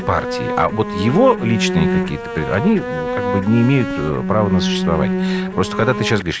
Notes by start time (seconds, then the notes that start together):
0.00 B3
0.69 G#3
1.38 F#3
2.08 A#3
2.78 B3
3.43 C#4
4.15 F#3
5.51 G#3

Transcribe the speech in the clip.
партии. А вот его личные какие-то, они как бы не имеют э, права на существование. Просто когда ты сейчас говоришь,